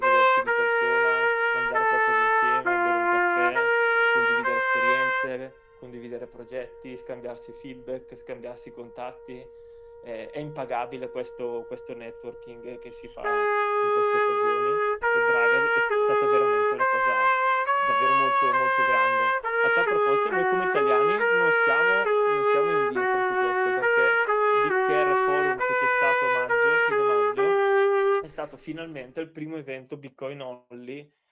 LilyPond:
\new Staff \with { instrumentName = "trumpet" } { \time 4/4 \tempo 4 = 68 c''8 ais'4. a'4 f'4 | ais'4 c''4 ais'2~ | ais'1~ | ais'2. gis'4~ |
gis'4 ais'4 gis'4 c''4 | cis''4 c''4 ais'8 gis'8 fis'8 gis'8 | ais'4 gis'4 fis'4 ais'8 gis'8 | fis'4 b'4 ais'8 gis'8 g'4 | }